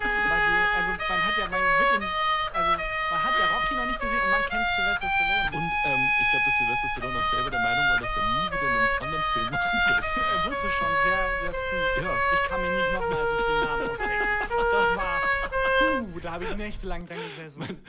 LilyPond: \new Staff \with { instrumentName = "oboe" } { \time 4/4 \tempo 4 = 120 gis'2 dis''4 cis''4 | dis''4 e''8 dis''2~ dis''8 | cis''4 f''4 g''4 gis''4~ | gis''2 dis''4 f''4 |
dis''4 cis''4 dis''4 f''4 | dis''4 cis''2 c''4 | cis''4 c''4 ais'2 | gis'4 ais'4 cis''4 c''4 | }